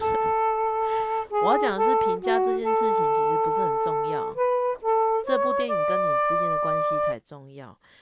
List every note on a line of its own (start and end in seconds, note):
0.00 1.27 A4
1.29 1.73 G#4
1.75 2.19 A4
2.19 2.62 F#4
2.62 4.34 A4
4.34 4.77 B4
4.81 5.23 A4
5.23 5.66 C#5
5.66 7.15 D5